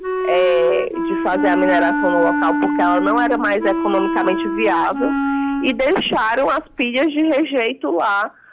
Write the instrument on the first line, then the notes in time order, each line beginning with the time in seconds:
clarinet
0.00 F#4
0.90 E4
1.31 D4
3.57 E4
4.90 C#4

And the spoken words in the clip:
é, de fazer a mineração no local porque ela não era mais economicamente viável e deixaram as pilhas de rejeito lá